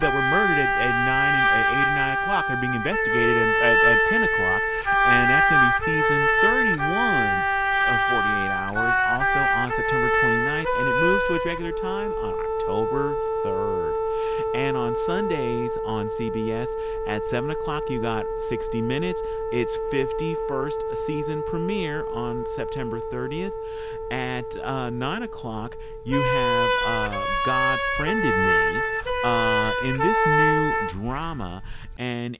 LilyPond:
\new Staff \with { instrumentName = "oboe" } { \time 4/4 \tempo 4 = 62 g'2. a'4~ | a'4 g'4 a'4 g'4~ | g'4 fis'8 g'8 a'4 b'4 | a'1~ |
a'1~ | a'1~ | a'2. b'4 | cis''4 a'4 b'4 a'4 | }